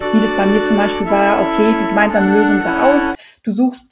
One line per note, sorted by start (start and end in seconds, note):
0.00 1.05 D4
0.00 1.04 F#4
0.00 3.13 A4
0.00 1.04 D5
1.04 2.09 C#4
1.04 2.10 E4
1.04 2.09 E5
2.09 2.61 D4
2.09 2.62 D4
2.09 3.15 F#5
2.62 3.14 C#4
2.62 3.15 E4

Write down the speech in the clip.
Wie das bei mir zum Beispiel war, okay, die gemeinsame Lösung sah aus, du suchst